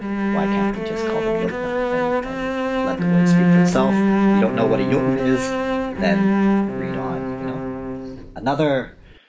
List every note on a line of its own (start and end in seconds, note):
0.00 0.74 G3
0.74 1.48 A3
1.50 2.23 B3
2.23 2.97 C4
2.98 3.72 F3
3.72 4.46 G3
4.46 5.18 C3
5.18 5.92 C4
5.97 6.67 G3
6.67 8.15 C3